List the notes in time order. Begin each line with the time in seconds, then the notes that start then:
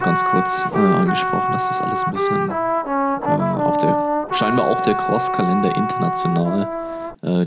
0.00 F#4
0.74 G4
1.06 F#4
2.15 G4
2.49 E4
2.85 C#4
3.24 D4
3.38 E4
3.56 D4
4.30 F#4
6.43 E4